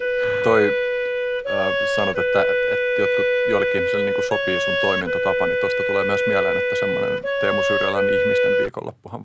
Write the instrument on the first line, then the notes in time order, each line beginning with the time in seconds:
clarinet
0.00 B4
1.45 C#5
2.15 B4
4.30 C#5
5.06 B4
7.23 C#5
7.94 B4